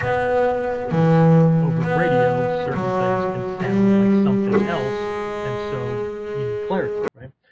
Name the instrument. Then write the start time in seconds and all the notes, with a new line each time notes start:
double bass
0.01 B3
0.91 E3
1.82 B3
2.74 F#3
3.63 G3
4.55 G#3